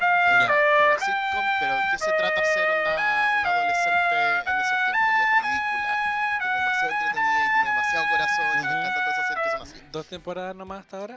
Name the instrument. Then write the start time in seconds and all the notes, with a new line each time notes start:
trumpet
0.00 F5
0.47 D5
1.00 G5
2.00 D#5
2.96 G#5
3.44 F5
4.45 F#5
4.92 A5
5.42 G#5
6.40 F#5
6.89 G#5
7.15 A5
7.65 G#5
8.63 F#5
9.35 E5